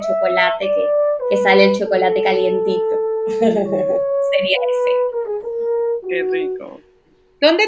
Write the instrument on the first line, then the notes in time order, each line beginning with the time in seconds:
horn
0.00 E5
0.61 D5
1.19 B4
1.83 A4
3.64 C#5
4.52 B4
5.12 A#4
5.25 G#4
5.43 A#4
6.02 F#4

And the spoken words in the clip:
chocolate que, que sale el chocolate calientito. Sería ese. Qué rico. ¿Dónde